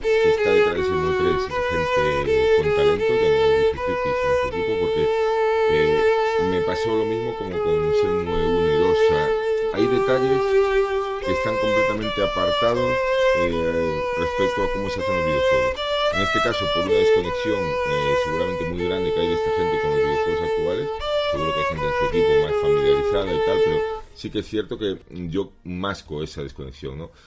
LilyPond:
\new Staff \with { instrumentName = "violin" } { \time 4/4 \tempo 4 = 80 a'8 gis'8 fis'4 b'4 a'8 gis'8 | a'4 b'4 a'2~ | a'2 gis'4 a'4~ | a'4 g'2 c''4 |
d''4 c''4 b'2 | c''4 d''8 e''8 d''8 a'8 b'4~ | b'4 a'2. | d''8 cis''8 b'8 a'8 gis'4 a'4 | }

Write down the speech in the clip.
que está detrás de ese 3 es gente con talento, ya no Yu Suzuki, sino su equipo, porque eh, me pasó lo mismo como con Semue 1 y 2. O sea, hay detalles que están completamente apartados eh, respecto a cómo se hacen los videojuegos. En este caso, por una desconexión eh, seguramente muy grande que hay de esta gente con los videojuegos actuales, seguro que hay gente en su equipo más familiarizada y tal, pero sí que es cierto que yo masco esa desconexión, ¿no?